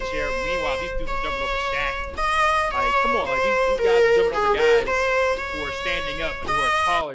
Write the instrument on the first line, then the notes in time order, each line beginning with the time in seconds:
viola
0.00 C5
1.06 C#5
2.17 D#5
2.71 C#5
3.25 C5
3.78 A#4
4.33 G#4
4.57 A#4
4.86 C5
5.37 C#5
6.47 D#5